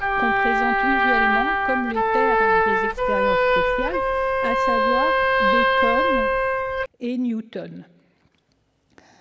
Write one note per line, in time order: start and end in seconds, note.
0.00 1.94 G4
1.94 2.92 A4
2.97 3.92 B4
3.92 6.86 C5